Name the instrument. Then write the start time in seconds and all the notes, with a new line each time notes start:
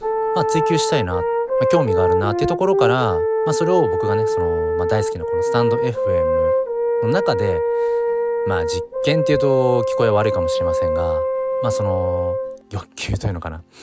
horn
0.01 A4
1.10 A#4
1.48 C5
1.85 A4
2.22 F4
2.60 G4
2.97 A4
5.19 A#4
5.93 C5
6.66 A#4
8.92 C5